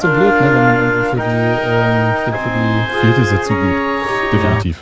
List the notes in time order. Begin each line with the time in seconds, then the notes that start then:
0.00 A#3 D4 F4 F5
1.16 D#4 A#4 G5
2.31 C4 C5 G#5
2.89 F4 G#4
3.44 C#4 C#5 A#5
4.05 D#4 G4